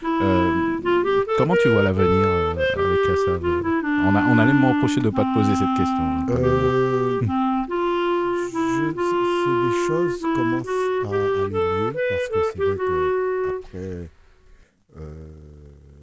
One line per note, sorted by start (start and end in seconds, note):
0.01 0.82 E4
0.82 1.03 F4
1.03 1.25 G4
1.26 1.47 A4
1.49 1.91 A#4
1.95 2.56 A4
2.56 2.75 C5
2.75 3.39 G4
3.40 3.62 F4
3.62 3.81 E4
3.81 5.09 D4
5.11 6.38 C4
6.40 7.24 G4
7.24 7.67 C4
7.67 8.50 F4
8.50 8.93 E4
8.94 10.19 F4
10.19 10.61 E4
10.63 11.06 F#4
11.08 11.50 G4
11.50 11.92 A4
11.94 12.29 B4
12.29 12.51 A4
12.57 12.76 G4
12.76 13.61 F#4